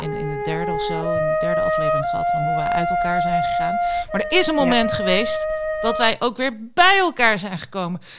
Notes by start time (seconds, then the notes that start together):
0.00 G#4
1.02 D#5
2.01 F5
4.08 D#5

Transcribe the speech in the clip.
in, in de derde of zo, in de derde aflevering gehad... van hoe we uit elkaar zijn gegaan. Maar er is een moment ja. geweest dat wij ook weer bij elkaar zijn gekomen.